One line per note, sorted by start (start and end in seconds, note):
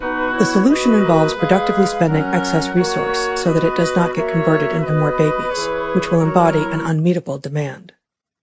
0.00 0.68 B2
0.00 0.31 D#4
0.00 0.67 F#4
0.00 0.34 B4
0.31 0.66 E4
0.31 0.67 C#5
0.67 1.02 B3
0.67 1.35 F#4
0.67 2.06 B4
0.67 1.36 D#5
1.04 1.35 A#3
1.35 2.04 G#3
1.35 2.04 G#4
1.35 2.07 F5
2.06 2.77 F#3
2.06 2.73 C#4
2.06 2.75 A#4
2.06 3.44 F#5
2.73 3.46 A#3
2.73 5.49 F#4
2.73 3.45 C#5
3.44 4.15 B3
3.44 4.14 B4
3.44 4.13 D#5
4.15 4.84 A#3
4.15 4.81 C#5
4.15 4.85 E5
4.81 5.54 B3
4.81 6.18 B4
4.81 5.50 D#5
5.50 6.20 E3
5.50 6.19 G#4
5.50 6.88 C#5
6.18 6.89 F#3
6.18 6.53 F#4
6.18 6.87 A#4
6.53 6.87 E4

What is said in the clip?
The solution involves productively spending excess resource so that it does not get converted into more babies, which will embody an unmeetable demand.